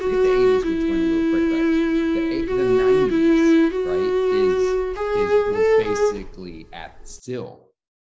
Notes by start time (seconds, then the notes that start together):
0.00 F#4
0.62 E4
2.47 F#4
3.10 E4
3.71 F#4
4.95 G#4
5.54 A4
5.84 G#4